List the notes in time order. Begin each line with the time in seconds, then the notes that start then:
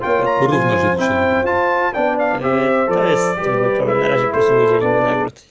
0.00 A#3 F4 C#5 G5
0.25 A#5
0.49 F3 C5 G#5
0.97 C4 E4 G5
1.43 F4 A5
1.92 B3 D4 D5 G5
2.18 F5
2.41 C4 G4 C5 E5
2.87 F3 A4 D5
3.36 G3 G4 B4
3.84 G#3 E4 E5
4.32 A3 A4 C5
4.80 B3 D4 D5
5.08 G#4